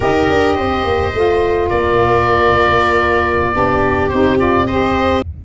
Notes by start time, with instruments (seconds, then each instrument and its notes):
0.00 tuba D#4, saxophone G4, viola A#4, oboe D#5
0.29 tuba D4
0.55 tuba C4, viola C5
0.83 tuba A#3
1.14 tuba A3, saxophone F4
1.69 tuba A#3, viola A#4, oboe D5
3.52 tuba B3, saxophone D4, viola G4
4.09 tuba C4, saxophone D#4, oboe C5
4.37 saxophone F4, oboe D5
4.66 saxophone G4, viola C5, oboe D#5